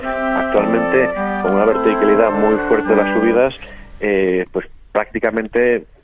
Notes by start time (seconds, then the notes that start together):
0.00 C4 G4 E5
0.56 F3 A4 D5
1.13 G3 B3 G4
1.43 F4
1.69 A3 C4 E4 C5
2.27 D3 D4 A4
2.55 F#4
2.83 G3 G4 B4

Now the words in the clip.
Actualmente, con una verticalidad muy fuerte de las subidas, eh, pues prácticamente